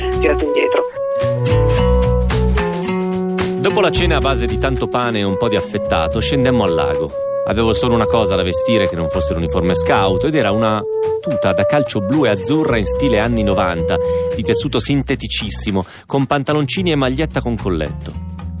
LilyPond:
\new Staff \with { instrumentName = "horn" } { \time 4/4 \tempo 4 = 131 fis'4 b'4 cis''4 b'4~ | b'4 a'8 gis'8 fis'2~ | fis'2.~ fis'8 b'8~ | b'8 cis''4 b'2 cis''8~ |
cis''8 b'2 c''4 cis''8~ | cis''8 b'2 cis''4 a'8~ | a'8 d''4. cis''8 b'8 ais'4 | b'4 cis''4 b'4. ais'8 | }